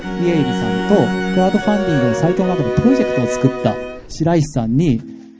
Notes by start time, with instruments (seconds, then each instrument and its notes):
0.00 cello F#3, viola C#4, violin A#4 F#5
1.58 cello A#3, viola F#4, violin C#5
2.36 cello B3, violin B4 D#5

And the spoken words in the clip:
イエイリさんとクラウドファンディングのサイトの中でプロジェクトを作った白石さんにそ